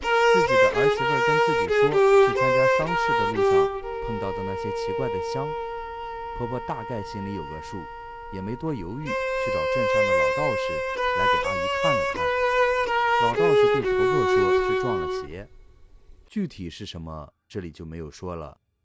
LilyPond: \new Staff \with { instrumentName = "violin" } { \time 4/4 \tempo 4 = 126 ais'4 c''8 gis'8 ais'4. gis'8 | g'4 c''4 ais'4 g'4 | ais'1~ | ais'1~ |
ais'2. c''4~ | c''2. b'4 | cis''4. b'4. ais'4 | gis'4 fis'2. | }